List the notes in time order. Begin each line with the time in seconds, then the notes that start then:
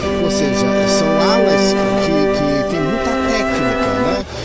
0.00 G3 B3 G4 D5
2.72 C4 E5
3.48 B3